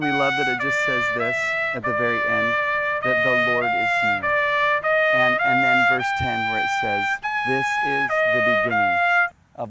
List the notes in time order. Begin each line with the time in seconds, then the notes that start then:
0.01 F#5
0.59 D5
1.19 E5
1.83 D5
3.01 D#5
3.61 F5
4.22 D5
4.82 D#5
5.38 F5
5.99 G5
7.22 G#5
8.09 D#5
8.70 F5